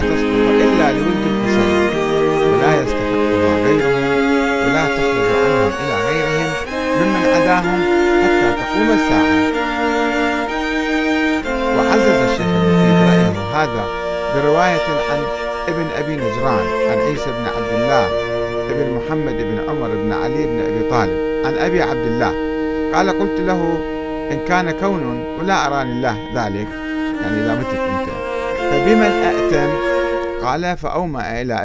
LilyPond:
<<
  \new Staff \with { instrumentName = "violin" } { \time 4/4 \tempo 4 = 63 gis'4 dis''2 c''4 | f''2 fis''4 gis''4 | f''4 g''4 f''4 g''4 | f''4 dis''4 d''2~ |
d''4 c''4 d''2 | g''1~ | g''1~ | g''2 f''8. dis''16 cis''4 | }
  \new Staff \with { instrumentName = "violin" } { \time 4/4 dis'4. f'8 g'4 gis'4~ | gis'4 cis''2 c''4 | ais'1 | c''4 a'4 ais'2~ |
ais'4 c''4 ais'2~ | ais'1~ | ais'1~ | ais'4 c''2 ais'4 | }
  \new Staff \with { instrumentName = "viola" } { \time 4/4 c'4 ais2 dis'4 | cis'4 gis'4 ais'4 dis'4 | f'4 dis'4 ais4 dis'4 | c'4 f'2.~ |
f'1 | dis'1~ | dis'1~ | dis'2 f'2 | }
  \new Staff \with { instrumentName = "cello" } { \time 4/4 gis4 g4 dis4 gis4 | cis'4. c'8 ais4 c'4 | d'4 dis'4 d'4 dis'4 | a4 f4 ais2~ |
ais4 a4 ais4 ais,4 | dis1~ | dis1 | dis'8 d'8 c'8 ais8 a4 ais4 | }
>>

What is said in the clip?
تصلح إلا لولد الحسين ولا يستحقها غيرهم ولا تخرج عنهم إلى غيرهم ممن عداهم حتى تقوم الساعة. وعزز الشيخ المفيد رأيه هذا برواية عن ابن أبي نجران عن عيسى بن عبد الله ابن محمد بن عمر بن علي بن أبي طالب عن أبي عبد الله. قال قلت له إن كان كون ولا أراني الله ذلك يعني إذا متت أنت فبمن أأتم؟ قال فأومأ إلى